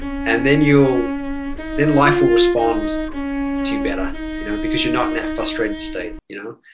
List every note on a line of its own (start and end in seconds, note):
0.00 1.55 C#4
1.58 2.04 D#4
2.04 2.55 F4
2.58 3.10 D#4
3.12 4.12 C#4
4.12 6.19 D#4